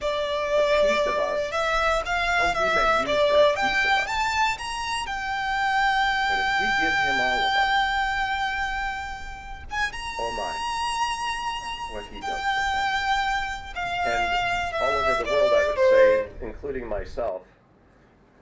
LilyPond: \new Staff \with { instrumentName = "violin" } { \time 4/4 \tempo 4 = 118 d''2. e''4 | f''4 e''4 d''4 g''4 | a''4 ais''4 g''2~ | g''1~ |
g''2. gis''8 ais''8~ | ais''1 | g''2. f''4~ | f''4 e''4 d''4 c''4 | }